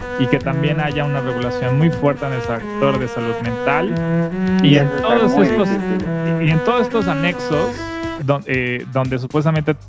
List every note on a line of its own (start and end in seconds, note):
0.00 0.42 B3
0.43 0.86 E3
0.87 2.16 B3
2.16 2.60 A#3
2.61 3.02 G#3
3.02 3.44 A#3
3.44 3.87 B3
3.88 4.30 E3
4.30 4.74 F#3
4.77 5.41 B3
5.41 5.60 A3
5.60 5.79 G3
5.79 6.01 F#3
6.04 6.47 E3
6.48 6.91 B3
6.91 7.31 C#4
7.31 7.75 B3
7.76 8.19 E4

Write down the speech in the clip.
y que también haya una regulación muy fuerte en el sector de salud mental y, en eso está todos estos difícil. y en todos estos anexos don- eh, donde supuestamente